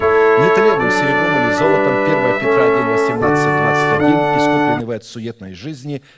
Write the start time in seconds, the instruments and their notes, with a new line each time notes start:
0.00 tuba A3, trombone E4, horn A4, trumpet C#5
0.79 tuba F#3, trombone D4, trumpet D5
1.57 tuba G3, horn B4, trumpet E5
2.40 tuba A3, trombone C#4, horn A4
3.21 tuba D3, trombone F#4, trumpet D5
3.98 tuba D4, trombone D4, trumpet F#5